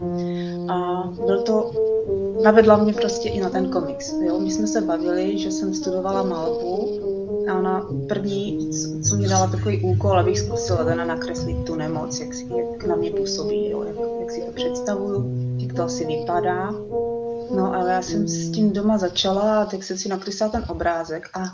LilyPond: \new Staff \with { instrumentName = "tuba" } { \time 4/4 \tempo 4 = 103 f2 ais4 a8 g8 | a4 ais4 c'8 cis'8 dis'4~ | dis'2 cis'8 b8 ais8 gis8 | g8 gis4 cis4 dis4 gis,8~ |
gis,4. gis8 ais8 b4.~ | b4. ais8 gis8 g8 gis4 | ais4 b4 b,4 b8 ais8 | gis4 ais4 b4 e4 | }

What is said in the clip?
A byl to, navedla mě prostě i na ten komiks. Jo? My jsme se bavili, že jsem studovala malbu a ona první, co mě dala takový úkol, abych zkusila teda nakreslit tu nemoc, jak, si, jak na mě působí, jo? Jak, jak si to představuju, jak to asi vypadá. No ale já jsem s tím doma začala tak jsem si nakreslila ten obrázek a